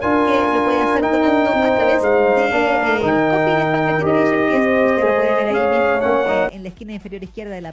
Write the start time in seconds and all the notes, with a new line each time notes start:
0.00 D4 F4 A#4 G#5
1.00 D#4 G5
1.24 D4
1.53 C4 C5
1.77 A#3
2.01 G#3 F5
2.50 A#3 D4 A#4
3.02 D#3 D#4 G5
4.01 D#4 G4 D#5
4.51 C4 C5
5.00 G#3 G#4
5.49 C#4 C#5 F5
6.00 A#3 C#4 F#5
6.27 D#4